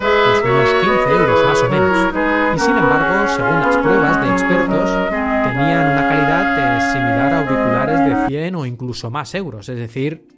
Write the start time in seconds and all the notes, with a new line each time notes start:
0.00 G#3 G#4 B4 E5
0.41 A#3 F#4 C#5
0.85 B3 D#5
1.06 G#4 B4
1.16 A4
1.26 E3 G#4 C#5
1.68 F#3 F#4 A#4
1.90 E4
2.09 G#3 D#4 G#4 B4
2.56 A#3 C#4 F#4 A#4
2.79 B3
2.97 C#4 G#4
3.39 F4
3.62 B3
3.82 A#3 F#4 C#5
4.07 G#3
4.26 F#3 G#4
4.49 F3
4.66 F#3 A#4 D#5
5.09 G#3 C4 G#4
5.53 C#3 C#4 F5
7.02 C#4
7.44 G#3 C4 D#5
7.86 C#4 F5
8.08 D#4 F#5